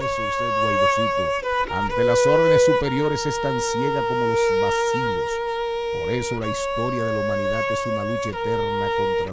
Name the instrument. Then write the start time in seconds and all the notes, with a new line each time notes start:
violin
0.00 C#5
1.42 B4
1.67 A#4
1.90 B4
2.83 A#4
6.42 C#5
8.32 A#4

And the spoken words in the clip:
eso usted, Guaidocito. Ante las órdenes superiores es tan ciega como los vacilos. Por eso la historia de la humanidad es una lucha eterna contra